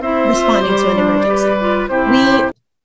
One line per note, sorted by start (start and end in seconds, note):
0.00 0.62 C4
0.00 0.32 E4
0.00 1.27 C5
0.00 0.62 E5
0.32 0.63 F4
0.62 1.88 G3
0.62 0.93 G4
0.62 1.87 D5
0.93 1.25 D4
1.25 1.56 G4
1.25 1.89 B4
1.60 1.89 F4
1.87 2.51 C3
1.87 2.52 E4
1.87 2.52 G4
1.87 2.50 C5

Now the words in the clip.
responding to an emergency. We